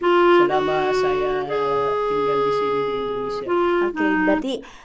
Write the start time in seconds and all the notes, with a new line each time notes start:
0.01 F4
0.48 F#4
1.47 G#4
3.45 F4
3.92 D#4